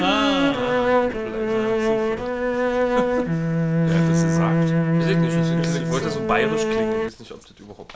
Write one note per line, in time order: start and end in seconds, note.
0.00 0.54 C#4
0.54 1.09 B3
1.13 2.17 A3
2.17 3.26 B3
3.26 5.99 E3
6.00 7.09 A3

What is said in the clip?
Ah, Vielleicht. ah, super. Wer hat das gesagt? Weiß ich nicht. Das klingt, wollte so bayerisch klingen. Ich weiß nicht, ob das überhaupt.